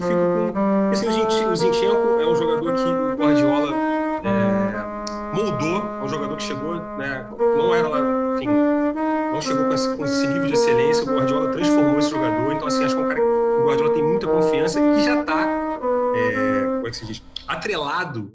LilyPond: \new Staff \with { instrumentName = "bassoon" } { \time 4/4 \tempo 4 = 114 f4 g4 a4 ais4~ | ais4 c'4 d'4 dis'4 | g4 gis2.~ | gis2 ais4 c'4 |
d'4 dis'4 c'4 cis'4 | ais4 c'4 d'4 dis'4 | c'4 ais2 dis4 | d'4 dis'4 b4 c'4 | }